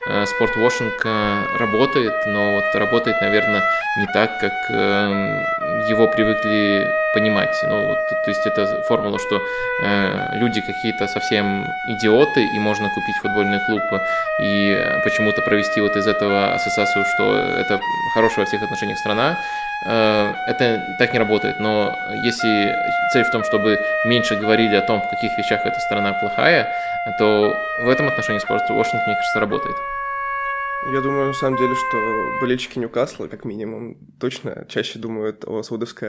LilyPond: \new Staff \with { instrumentName = "trumpet" } { \time 4/4 \tempo 4 = 59 b'4 cis''4 dis''4 e''8. gis''16 | fis''4 e''8 dis''2~ dis''8~ | dis''4 b'4 fis''2 | gis''4 fis''8 e''8 dis''2 |
f''4 fis''8 ais''8 gis''2 | fis''2 f''4 dis''4 | f''2. dis''4 | f''4 cis''2 c''4 | }